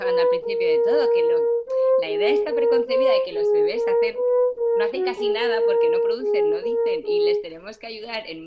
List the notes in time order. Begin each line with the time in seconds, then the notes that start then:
0.00 B4
0.42 A#4
1.67 C5
2.06 G#4
2.48 A#4
2.87 C5
3.31 G#4
3.72 A#4
4.14 B4
4.57 A#4
4.94 F#4
5.17 G#4
5.37 A#4
6.19 G#4
6.62 A#4
7.03 G#4